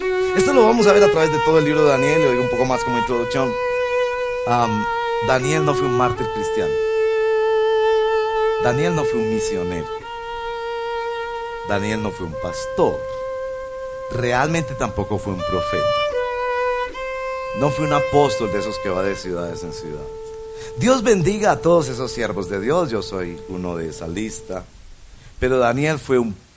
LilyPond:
\new Staff \with { instrumentName = "violin" } { \time 4/4 \tempo 4 = 78 fis'4 gis'8 ais'8 b'4. ais'8 | b'2 ais'4 fis'4 | a'1~ | a'4 ais'2. |
c''1 | d''4 b'4 c''2~ | c''4 a'2.~ | a'1 | }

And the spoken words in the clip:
Esto lo vamos a ver a través de todo el libro de Daniel, lo digo un poco más como introducción. Daniel no fue un mártir cristiano. Daniel no fue un misionero. Daniel no fue un pastor. Realmente tampoco fue un profeta. No fue un apóstol de esos que va de ciudades en ciudades. Dios bendiga a todos esos siervos de Dios. Yo soy uno de esa lista. Pero Daniel fue un